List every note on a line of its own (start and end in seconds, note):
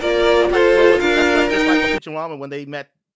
0.00 0.50 A#3
0.00 1.50 F4
0.00 0.50 A#4
0.00 0.50 D5
0.50 1.00 F4
0.50 1.00 A4
0.50 0.99 C5
0.99 1.49 D4
0.99 1.98 A#4
0.99 1.49 F5
1.49 1.98 D#4
1.49 1.98 G5